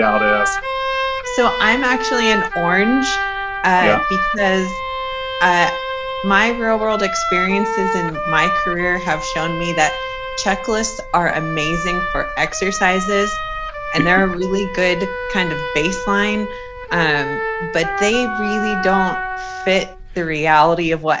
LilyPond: \new Staff \with { instrumentName = "oboe" } { \time 4/4 \tempo 4 = 96 g'4 c''4 b'4 a'4 | g'2 d''4 c''4~ | c''2. e''4 | a'4 d''4 c''2~ |
c''2 d''2 | dis''2 d''4 b'4~ | b'2. a'4~ | a'8 g'8 fis'2. | }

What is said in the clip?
out as? So I'm actually an orange uh, yeah. because uh, my real world experiences in my career have shown me that checklists are amazing for exercises and they're a really good kind of baseline, um, but they really don't fit the reality of what